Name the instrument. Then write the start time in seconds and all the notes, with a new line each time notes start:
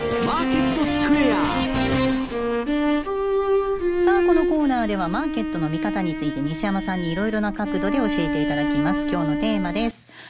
viola
0.00 A#3
0.37 C4
0.78 D4
1.52 C4
2.30 A#3
2.66 D4
3.04 G4
3.80 F4
4.61 D#4
7.63 D4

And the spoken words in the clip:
マーケットスクエアさあ、このコーナーではマーケットの見方について西山さんにいろいろな角度で教えていただきます。今日のテーマです。